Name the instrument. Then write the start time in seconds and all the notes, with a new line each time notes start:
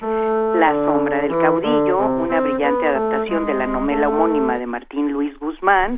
bassoon
0.01 A3
0.64 D3
1.28 E3
1.62 D3
1.96 C3
2.27 C4
2.61 B3
2.93 A3
3.28 G#3
3.88 A3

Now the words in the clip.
La sombra del caudillo, una brillante adaptación de la novela homónima de Martín Luis Guzmán,